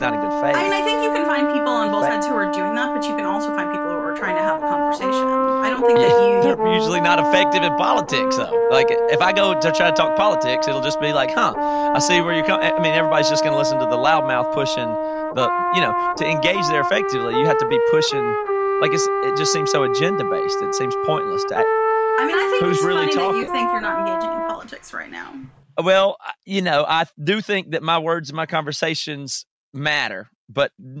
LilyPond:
\new Staff \with { instrumentName = "trombone" } { \time 4/4 \tempo 4 = 78 d'1~ | d'4. dis'8 d'8 c'4 ais8~ | ais8 a8 d'4. c'8 ais4 | dis'2. d'4 |
dis'1 | f'4 dis'8 f'8 g'8 a'8 ais'8 gis'8 | g'1 | a'4 g'4. f'8 e'4 | }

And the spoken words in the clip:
not in good faith. I mean, I can find people on both but, sides who are doing that, but you can also find people who are trying to have a conversation. I don't think that you. They're usually not effective in politics, though. Like, if I go to try to talk politics, it'll just be like, huh, I see where you're coming. I mean, everybody's just going to listen to the loudmouth pushing the, you know, to engage there effectively, you have to be pushing like it's it just seems so agenda based. It seems pointless to I mean, I think Who's it's really funny talking? that you think you're not engaging in politics right now. Well, you know, I do think that my words and my conversations matter, but